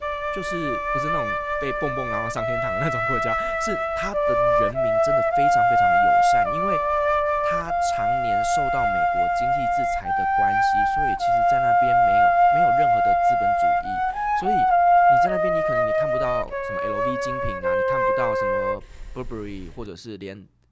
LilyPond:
\new Staff \with { instrumentName = "flute" } { \time 4/4 \tempo 4 = 102 d''1 | e''2. d''4 | e''4 f''2 d''4~ | d''4 f''2.~ |
f''4 g''2 f''4~ | f''2.~ f''8 fis''8 | gis''8 fis''8 f''4 dis''2 | cis''2 c''2 | }